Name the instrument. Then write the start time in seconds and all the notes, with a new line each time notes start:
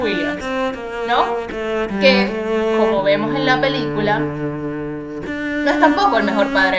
cello
0.01 D4
0.40 C4
0.73 A#3
1.51 A3
1.89 G3
2.27 A3
2.97 D3
5.26 D4
6.01 C#4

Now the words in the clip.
Williams, ¿no? Que, como vemos en la película, no es tampoco el mejor padre